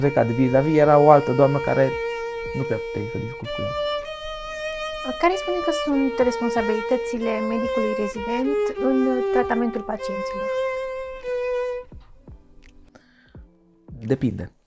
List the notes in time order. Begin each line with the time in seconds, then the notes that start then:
0.00 A#4
3.44 D5
4.04 D#5
5.31 D5
5.92 A#4
7.20 C5
8.14 A#4
8.44 G#4
8.75 G4
9.98 C5
11.22 B4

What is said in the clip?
se cade, vis-a-vis, era o altă doamnă care nu prea puteai să discuți cu ea. Care îi spune că sunt responsabilitățile medicului rezident în tratamentul pacienților? Depinde.